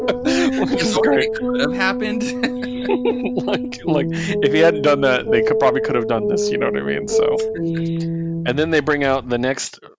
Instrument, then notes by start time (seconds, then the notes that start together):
tuba
0.00 B3
0.22 C4
0.70 B3
0.93 A3
1.40 B3
3.84 E3
4.27 G#3
5.25 A3
6.15 G#3
7.09 A3
7.55 E3